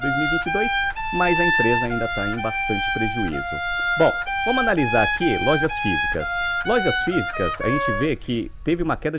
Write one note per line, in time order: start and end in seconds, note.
0.00 0.45 F5
0.45 0.93 G5
0.95 1.89 A5
1.89 2.36 F5
2.37 3.31 G5
3.32 4.25 F5
4.25 4.72 G5
4.77 5.20 G#5
5.20 5.67 G5
5.68 6.16 G#5
6.19 6.64 F5
6.64 7.10 F#5
7.10 7.32 F5
7.32 7.56 D#5
7.59 8.06 C#5